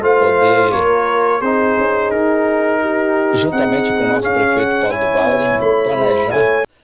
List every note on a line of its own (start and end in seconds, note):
0.00 0.70 A3
0.00 1.41 F4
0.00 0.70 C5
0.00 0.71 F5
0.70 1.41 A#3
0.70 1.40 A#4
0.70 1.41 C#5
1.40 1.76 C4
1.40 4.20 D#4
1.40 2.80 G#4
1.40 2.10 C5
1.77 2.11 C#4
2.10 3.50 D#4
2.10 3.50 A#4
2.81 3.50 G4
3.51 4.22 C4
3.51 4.92 G#4
3.51 4.21 F#5
4.20 4.89 C#4
4.20 5.24 C#4
4.20 4.58 F5
4.58 4.90 F#5
4.89 6.64 E4
4.89 5.94 C#5
4.89 5.60 G#5
5.24 5.59 B3
5.61 5.94 A3
5.61 6.31 B5
5.94 6.29 G#3
5.94 6.29 C5
6.31 6.65 A3
6.31 6.65 C#5
6.31 6.65 G#5